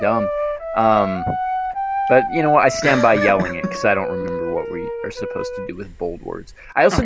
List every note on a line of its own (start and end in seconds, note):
0.00 0.57 D5
0.59 1.15 E5
1.15 1.72 F#5
1.74 2.28 G5
2.28 2.56 F#5
2.57 2.86 E5
2.86 3.43 D5
3.45 3.99 C#5
3.99 4.55 B4
4.55 5.12 A#4
5.15 5.72 B4